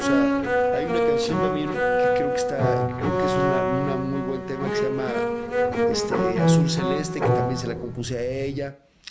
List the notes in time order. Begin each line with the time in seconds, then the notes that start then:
0.00 C#4
0.44 B3
0.87 A#3
1.31 F#3
1.73 B3
2.60 B2
3.04 F#3
4.66 G#3
5.07 A#3
5.50 B3
5.74 A#3
5.91 G#3
6.15 F#3
6.37 E3
6.77 F#3
7.25 B2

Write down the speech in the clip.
sea, hay una canción también que creo que está creo que es una una muy buen tema que se llama este Azul Celeste que también se la compuse a ella.